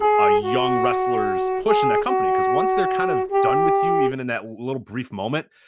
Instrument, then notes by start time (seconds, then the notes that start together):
saxophone
0.00 G#4
0.40 F#4
1.64 G#4
2.03 F#4
3.28 G4